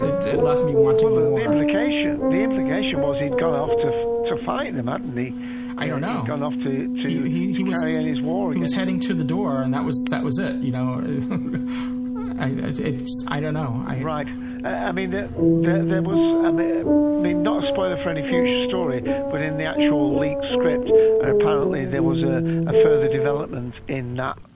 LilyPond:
\new Staff \with { instrumentName = "tuba" } { \time 4/4 \tempo 4 = 82 cis'8 b8 a4 d'4 c'4 | cis'8 b8 ais4 b2~ | b1~ | b1~ |
b1~ | b4 e4 e'4 d'4 | cis'4 b4 cis'4 d'8 cis'8 | b8 a8 gis8 fis8 e4 a4 | }